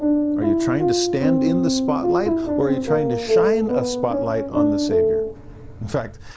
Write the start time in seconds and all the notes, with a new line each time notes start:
0.00 D4
0.41 E4
0.79 F4
1.21 C4
2.02 F4
2.25 E4
2.46 D4
2.65 C4
2.87 A#3
3.27 A3
3.68 B3
4.10 C#4
4.53 D4
4.89 A3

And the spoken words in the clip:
Are you trying to stand in the spotlight or are you trying to shine a spotlight on the Savior? In fact,